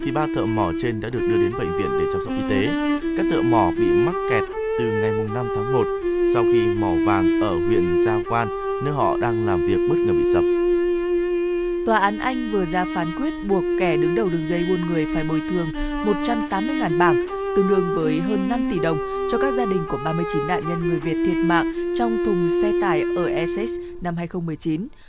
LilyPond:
\new Staff \with { instrumentName = "viola" } { \time 4/4 \tempo 4 = 80 e'4. f'8 g'4 c'8 d'8 | e'4 f'8 g'8 a'4 g'4 | f'4 e'4 f'4 g'4 | f'1 |
dis'2 f'4 dis'4~ | dis'4 d'4 dis'8 f'8 g'4 | c'4 g'4. gis'4 g'16 f'16 | e'4 f'2. | }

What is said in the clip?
thì ba thợ mỏ trên đã được đưa đến bệnh viện để chăm sóc y tế. Các thợ mỏ bị mắc kẹt từ ngày 5 tháng 1 sau khi mỏ vàng ở huyện Jawan, nơi họ đang làm việc bất ngờ bị sập. Tòa án Anh vừa ra phán quyết buộc kẻ đứng đầu đường dây buôn người phải bồi thường 180.000 bảng, tương đương với hơn 5 tỷ đồng cho các gia đình của 39 nạn nhân người Việt thiệt mạng trong thùng xe tải ở Essex năm 2019.